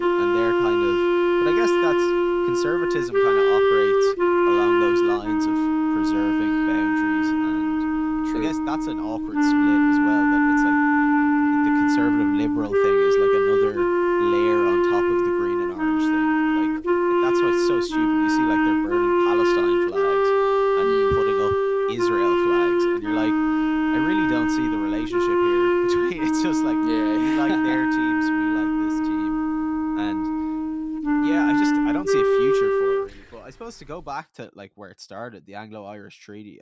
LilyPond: \new Staff \with { instrumentName = "clarinet" } { \time 4/4 \tempo 4 = 58 f'2. g'4 | f'4 dis'2.~ | dis'4 d'2.~ | d'16 g'4 f'2 dis'8.~ |
dis'16 f'4 dis'4 f'4 g'8.~ | g'4~ g'16 f'4 dis'4.~ dis'16~ | dis'16 f'4 dis'2~ dis'8.~ | dis'2 d'4 g'4 | }